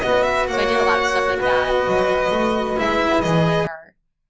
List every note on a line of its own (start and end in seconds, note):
0.00 0.47 B3
0.00 2.77 F#4
0.00 0.49 B4
0.00 0.23 D#5
0.23 0.45 E5
0.47 1.39 A#3
0.47 1.38 C#5
0.47 1.39 F#5
1.38 1.86 B3
1.38 3.67 B4
1.38 2.79 D#5
1.87 2.30 F#3
2.30 2.76 A3
2.77 3.23 G#3
2.77 3.22 E4
2.77 3.21 E5
3.21 3.67 E3
3.21 3.67 G#4
3.21 3.66 D#5